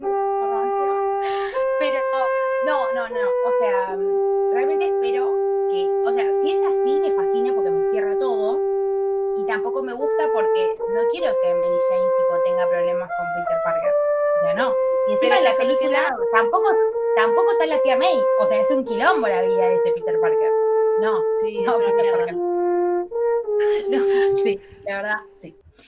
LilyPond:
\new Staff \with { instrumentName = "horn" } { \time 4/4 \tempo 4 = 78 g'2 c''2 | b'4 g'2.~ | g'1~ | g'4 a'4 ais'8 c''4.~ |
c''4 f''8 e''8 d''4 c''4~ | c''4 ais'8 a'8 ais'4 c''4~ | c''8 ais'16 a'16 ais'4 a'2 | ais'4 f'4 ais'8 gis'8 g'4 | }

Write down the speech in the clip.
mucha información. Pero no, no, no, no. O sea, realmente espero que, o sea, si es así, me fascina porque me cierra todo. Y tampoco me gusta porque no quiero que Mary Jane tipo tenga problemas con Peter Parker. O sea, no. Y encima en la película tampoco, tampoco está la tía May. O sea, es un quilombo la vida de ese Peter Parker. No, Sí, no, Peter. Parker. No. Sí, la verdad, sí.